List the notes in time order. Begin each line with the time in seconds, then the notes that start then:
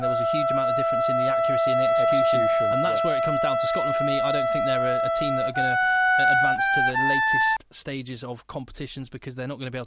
0.00 E5
5.53 F#5
6.56 G5
6.93 A5